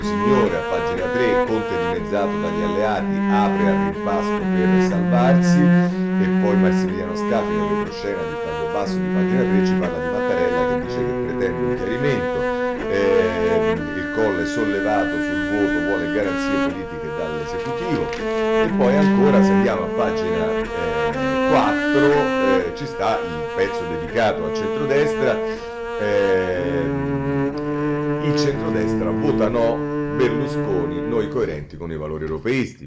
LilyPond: \new Staff \with { instrumentName = "cello" } { \time 4/4 \tempo 4 = 61 gis8 ais8 b8 ais8 gis4 g4 | gis8 fis8 f4 fis4 gis4 | ais4 fis4 b4 b,4 | b4 a4 d'2~ |
d'8 cis'8 ais4. a8 g4 | a4 ais8 c'8 d'8 c'8 ais4~ | ais8 a4. ais4 cis4 | d4 a,4 d2 | }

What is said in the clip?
Signore a pagina 3, Conte dimezzato dagli alleati, apre al rimpasto per salvarsi. E poi Massimiliano Scafi nel retroscena di taglio basso di pagina 3 ci parla di Mattarella che dice che pretende un chiarimento. Eh, il colle sollevato sul voto vuole garanzie politiche dall'esecutivo. E poi ancora, se andiamo a pagina eh, 4, eh, ci sta il pezzo dedicato al centrodestra. Ehm, eh, il centrodestra vota no, Berlusconi, noi coerenti con i valori europeisti.